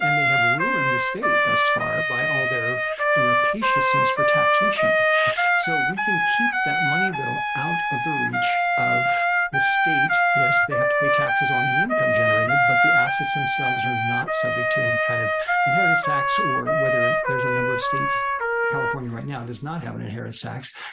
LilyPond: \new Staff \with { instrumentName = "trumpet" } { \time 4/4 \tempo 4 = 101 f''4 c''4 d''4 dis''4~ | dis''4 d''4 c''4 d''4 | dis''4 f''8 fis''8 gis''4 fis''4 | gis''2 f''2 |
g''4 f''4 d''4 g''4 | dis''4 f''4 g''2 | dis''2 f''4 cis''4 | dis''4 b'4 cis''4 ais'4 | }